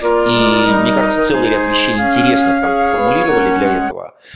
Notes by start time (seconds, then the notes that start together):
0.00 A#3 F4 A#4 D5
0.33 G#3
0.64 G3 D#4 D#5
1.14 D#3
1.32 G#3 G#4 C5
1.97 C#4 F5
2.61 G#4 C#5
2.95 B3
3.26 A#3 C#4 F#5
3.57 G#3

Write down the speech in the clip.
И, мне кажется, целый ряд вещей интересных там поформулировали для этого.